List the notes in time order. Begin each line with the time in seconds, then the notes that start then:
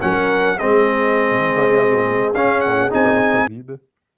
0.00 F#3 C#4 A#4 F#5
0.57 G#3 C4 G#4 D#5
2.33 C#4 F5
2.60 F#5
2.89 C4 D#4 G#5